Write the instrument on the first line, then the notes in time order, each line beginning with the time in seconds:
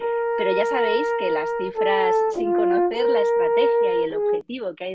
horn
0.00 A#4
1.75 A4
2.36 F4
2.92 A#4
4.10 G#4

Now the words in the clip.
Pero ya sabéis que las cifras, sin conocer la estrategia y el objetivo que hay